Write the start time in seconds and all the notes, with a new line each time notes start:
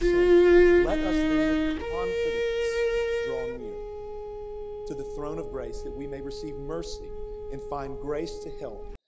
0.01 F4
0.88 D#4
1.80 A#4
3.57 G#4